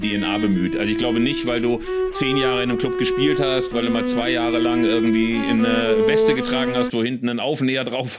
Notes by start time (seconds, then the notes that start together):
0.01 D#4
0.54 E4
1.84 F#4
2.13 G4
2.65 F#4
3.71 B3
4.24 E4
5.32 C#4
5.58 B3
5.84 A3
6.36 B3